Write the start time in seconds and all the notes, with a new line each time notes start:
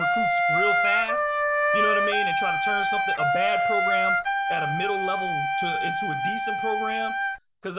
0.00 F5
1.07 D5
2.11 G5
3.17 F5
4.24 G5